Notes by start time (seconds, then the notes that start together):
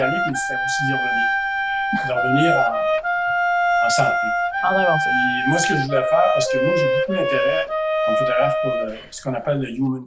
0.00 F5
0.32 G5
2.14 F5
2.70 D#5
3.02 F5
4.51 G5
5.88 D#5
6.46 C5
7.07 C#5
7.67 D#5